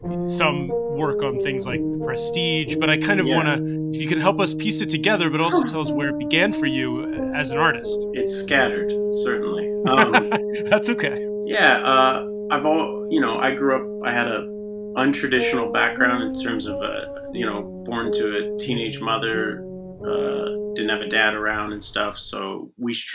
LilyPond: \new Staff \with { instrumentName = "tuba" } { \time 4/4 \tempo 4 = 90 f4 ais8 gis8 g8 dis8 ais4 | dis1~ | dis8. d'4 dis'4 c'8 ais8 gis16~ | gis16 g8 gis2.~ gis16~ |
gis1~ | gis2. ais4 | c'4 cis'4 fis4 gis4 | cis4 fis4 gis2 | }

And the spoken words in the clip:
some work on things like the prestige but i kind of Yeah. want to if you can help us piece it together but also tell us where it began for you as an artist It's scattered, certainly. Um, that's okay yeah, uh, I've all you know. I grew up. I had a untraditional background in terms of uh, you know, born to a teenage mother, uh, didn't have a dad around and stuff. So we,